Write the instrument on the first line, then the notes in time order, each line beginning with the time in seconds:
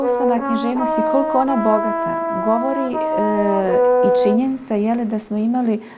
trombone
0.00 B3
0.37 C#4
0.78 D#4
1.46 E4
2.92 D#4
3.66 B3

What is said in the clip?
usmena književnost i koliko ona bogata, govori e, i činjenica je li da smo imali